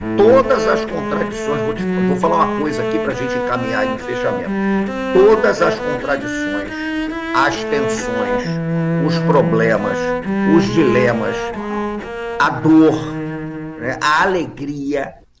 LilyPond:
\new Staff \with { instrumentName = "cello" } { \time 4/4 \tempo 4 = 135 a,4 a4 gis4 a4 | fis4 gis4 a4 b4 | c'4 b4 g4 c'4 | b8 a8 b8 cis'8 d'4 dis'4 |
e'4 a4 b4 e4~ | e2 b4 g4 | gis4 ais4 gis4 ais4 | dis1 | }